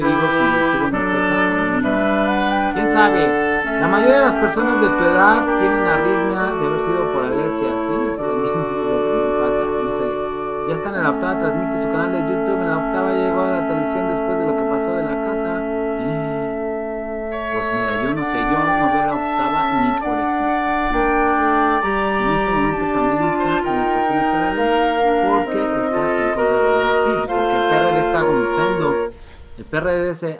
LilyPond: <<
  \new Staff \with { instrumentName = "flute" } { \time 4/4 \tempo 4 = 66 b'4 d''4 e''8 fis''16 g''16 fis''4 | e''4 d''2. | cis''4 d''2. | e''1~ |
e''1 | fis''8 g''8 a''4 fis''4 g''4 | ais''4 a''4 g''4 f''4 | dis''2 f''4 cis''4 | }
  \new Staff \with { instrumentName = "oboe" } { \time 4/4 g'4 a'4 b'4 a'4~ | a'8. g'16 fis'4 g'4 a'4~ | a'1~ | a'1~ |
a'2. cis''4 | d''4 e''4 d''2~ | d''4.~ d''16 c''16 ais'2~ | ais'8 a'8 ais'4 c''4 ais'4 | }
  \new Staff \with { instrumentName = "clarinet" } { \time 4/4 e'4 d'2. | cis'4 d'4. e'8 fis'4 | e'4 fis'2. | cis'1~ |
cis'2. a'4~ | a'2. d'4 | g'4. f'4 dis'4 d'8 | dis'8 f'8 fis'4 f'2 | }
  \new Staff \with { instrumentName = "bassoon" } { \time 4/4 e4 fis4 g4 d4 | a4 b4 ais4 a4~ | a4 d2. | a1~ |
a1 | d'4. cis'8 d'4 ais8 a8 | g4 d'4 dis'4 ais4 | c'4 ais4 a4 ais4 | }
>>